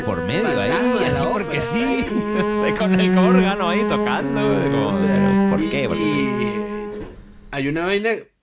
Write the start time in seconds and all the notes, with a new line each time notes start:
0.00 B3
1.37 A#3
2.09 G#3
2.79 F#3
3.49 G#3
4.20 C#3
4.88 G3
5.60 G#3